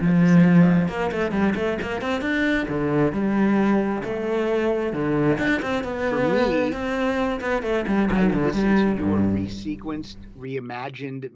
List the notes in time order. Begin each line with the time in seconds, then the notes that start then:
0.00 F3
0.88 A#3
1.11 A3
1.31 G3
1.55 A3
1.81 A#3
2.01 C4
2.21 D4
2.68 D3
3.12 G3
4.03 A3
4.93 D3
5.38 D4
5.62 C4
5.83 B3
6.72 C4
7.40 B3
7.62 A3
7.87 G3
8.10 F#3
8.33 D3
8.53 G3
9.00 G2